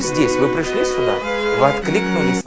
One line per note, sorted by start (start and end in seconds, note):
0.00 0.59 B2
0.00 0.62 D#4
0.00 0.60 F#4
0.00 0.61 B4
0.59 0.90 B3
0.59 1.20 F#4
0.59 1.81 B4
0.59 1.22 D#5
0.92 1.21 A#3
1.20 1.81 G#3
1.20 1.81 G#4
1.20 1.81 F5
1.81 2.41 F#3
1.81 2.41 C#4
1.81 2.41 A#4
1.81 2.41 F#5